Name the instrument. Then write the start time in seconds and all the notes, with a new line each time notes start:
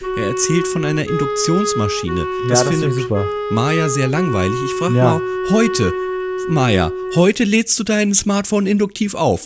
clarinet
0.01 F#4
1.03 G#4
2.05 F#4
3.11 G#4
4.11 F#4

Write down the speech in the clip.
Er erzählt von einer Induktionsmaschine. das finde ich super. Maja sehr langweilig. Ich frage Ja. mal, heute, Maja, heute lädst du dein Smartphone induktiv auf.